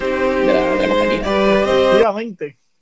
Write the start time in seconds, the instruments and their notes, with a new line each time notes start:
0.00 cello C4, viola D#4, violin G4 C5
0.60 cello A#3
0.79 cello G#3, violin C5
1.22 cello G3, viola G4, violin B4 D5
1.63 cello C4, violin C5 D#5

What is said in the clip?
la, la, compañía. Efectivamente,